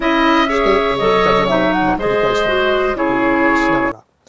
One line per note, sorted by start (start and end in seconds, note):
0.00 0.98 C#4
0.00 0.47 E4
0.00 0.49 D#5
0.00 0.97 E5
0.48 0.97 G#4
0.48 1.96 C#5
0.97 1.96 F#3
0.97 1.48 A4
0.97 1.46 D#5
1.48 1.97 D#4
1.48 1.72 E5
1.72 1.97 F#5
1.96 2.94 G#3
1.96 2.46 G#4
1.96 2.97 C5
1.96 2.97 D#5
2.46 2.94 F#4
2.94 3.92 C#3
2.94 3.92 E4
2.94 3.92 G#4
2.94 3.92 C#5